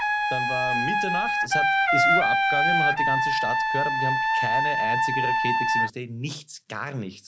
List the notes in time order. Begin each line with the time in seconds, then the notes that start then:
0.00 G#5
1.50 G5
1.87 F5
2.21 G5
2.96 A5